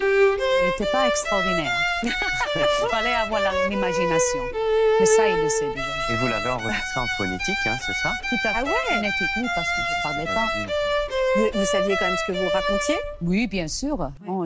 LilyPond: \new Staff \with { instrumentName = "violin" } { \time 4/4 \tempo 4 = 146 g'4 c''4 d''4 e''4 | f''4 fis''4 d''4 e''4 | d''8 cis''8 b'2 a'4~ | a'2 e''2 |
fis''2 g''4 fis''4 | g''4 e''8 f''8 g''4 f''4~ | f''4 e''4 d''4 c''4 | d''4 e''4 d''2 | }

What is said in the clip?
Il n'était pas extraordinaire. Il fallait avoir l'imagination. Mais ça, il le sait déjà. Et vous l'avez enregistré en phonétique, hein, c'est ça Tout à fait. Ah ouais Phonétique, oui, parce que je ne ce parlais pas. lu une fois. vous, vous saviez quand même ce que vous racontiez? Oui, bien sûr. Bon,